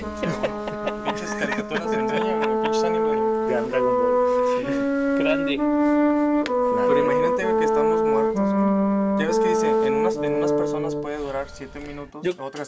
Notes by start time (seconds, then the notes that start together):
0.00 G#3
1.82 A3
3.70 B3
4.61 C#4
5.56 D4
6.46 B3
7.41 A3
8.33 G3
9.26 A3
10.12 D3